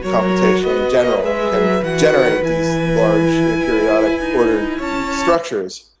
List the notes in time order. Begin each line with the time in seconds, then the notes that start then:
0.00 F#3 F#4 A#4 C#5
0.62 B3 B4 D#5
0.94 A#3
1.20 G#3 G#4 E5
1.51 F#3
1.82 E3 F#4 F#5
2.11 D#3
2.41 E3 E4 G#5
3.61 E4
4.20 D#4
4.77 C#4 C#5 A5